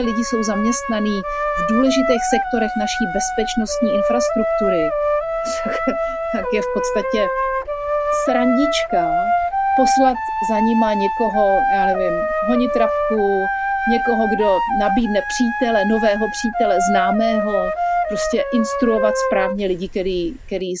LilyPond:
\new Staff \with { instrumentName = "flute" } { \time 4/4 \tempo 4 = 98 cis''2 d''4 e''8 fis''16 g''16 | fis''2 d''4 e''4 | d''8 e''2 b'4 c''8~ | c''8 d''4 e''4 f''4 g''8~ |
g''8 a''2 g''4 dis''8~ | dis''8 d''4 g''2 ais''8 | g''8 gis''2~ gis''8 f''4 | dis''4 f''8 dis''8 cis''4 c''4 | }